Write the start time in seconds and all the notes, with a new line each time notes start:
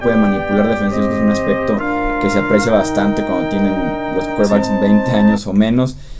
0.00 B3 G4 D5 G5
0.90 C4 C5 D#5
1.77 D4 F4 A#4 F5
2.68 D#4 G5
3.59 D4
4.48 C4 C5 A5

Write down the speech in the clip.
puede manipular defensivos, que es un aspecto que se aprecia bastante cuando tienen los quarterbacks 20 años o menos.